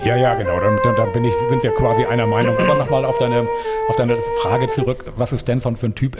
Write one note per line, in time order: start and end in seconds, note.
0.00 0.40 G4
0.44 1.04 C5
1.04 1.64 A#4
1.66 2.04 A4
2.04 2.43 A#4
2.43 2.83 C5
2.86 3.63 A#4
3.63 4.03 A4
4.07 4.66 A#4
4.66 4.76 A4
4.76 4.87 G4